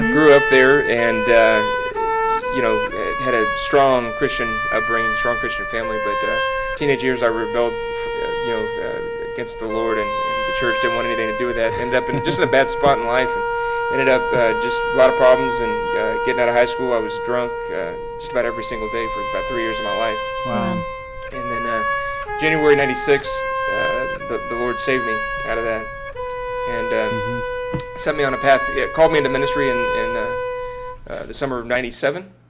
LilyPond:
\new Staff \with { instrumentName = "oboe" } { \time 4/4 \tempo 4 = 62 a'4 b'4 a'8 b'8 cis''4 | d''2 c''4 ais'4~ | ais'2 c''2 | ais'1~ |
ais'2. c''4~ | c''2 cis''4 gis'4 | c''4 cis''2 b'4~ | b'4 cis''4 b'2 | }